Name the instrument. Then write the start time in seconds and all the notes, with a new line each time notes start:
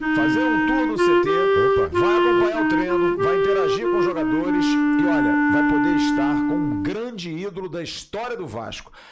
clarinet
0.00 D#4
0.95 F4
1.25 G4
1.91 F4
2.51 D#4
2.86 F4
3.16 G4
3.80 F4
4.12 D#4
4.42 D4